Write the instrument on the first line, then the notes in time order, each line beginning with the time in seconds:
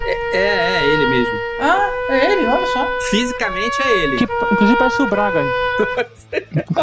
oboe
0.00 A#4
1.73 B4
3.41 C#5
4.28 A#4
5.12 B4